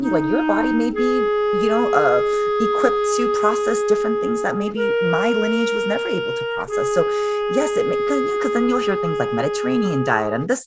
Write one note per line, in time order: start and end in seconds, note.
0.00 0.92 D#4
0.92 4.73 G#4
4.75 6.65 A#4
6.68 10.46 G#4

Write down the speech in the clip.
me like your body may be you know uh equipped to process different things that maybe my lineage was never able to process so yes it may because you know, then you'll hear things like mediterranean diet and this